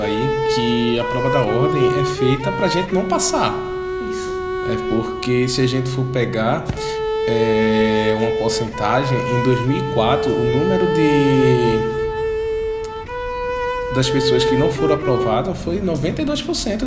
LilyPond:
\new Staff \with { instrumentName = "violin" } { \time 4/4 \tempo 4 = 124 a'2 b'4 fis'4~ | fis'8 gis'8 ais'4 fis'2~ | fis'1~ | fis'2 a'2~ |
a'2 b'2 | a'1~ | a'2. b'4~ | b'4 a'4. g'8 fis'4 | }